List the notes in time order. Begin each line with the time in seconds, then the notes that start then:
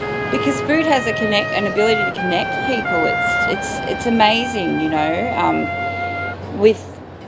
0.00 G#4
0.71 D#5
1.76 F5
2.16 G5
2.84 F5
3.53 G5
4.95 F5